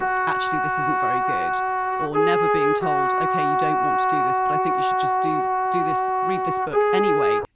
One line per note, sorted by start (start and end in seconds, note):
0.00 2.11 F#4
2.14 2.81 G#4
2.81 6.70 F#4
6.72 7.42 G#4